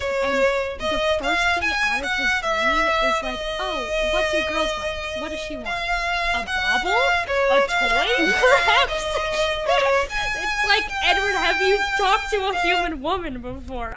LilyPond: \new Staff \with { instrumentName = "violin" } { \time 4/4 \tempo 4 = 149 cis''2 dis''4 f''4 | gis''4 fis''4 e''2 | dis''1~ | dis''2 f''2 |
fis''4 f''4 cis''4 f''4 | fis''4 f''4 dis''2 | cis''4 gis''2 g''4~ | g''2. f''4 | }